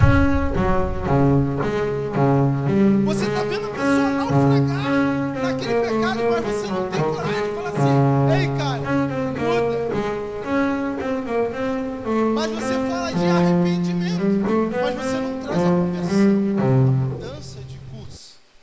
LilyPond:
\new Staff \with { instrumentName = "double bass" } { \time 4/4 \tempo 4 = 112 cis'4 fis4 cis4 gis4 | cis4 g4 gis4 cis'4 | cis4 cis'4 c'8 ais8 a8 ais8 | gis8 fis8 dis8 gis4 cis4.~ |
cis8 cis'8 c'8 ais4 gis4 cis'8~ | cis'8 c'8 ais8 c'4 a4 c'8~ | c'8 f2 g8 a8 b8 | c'4 f4 g4 c4 | }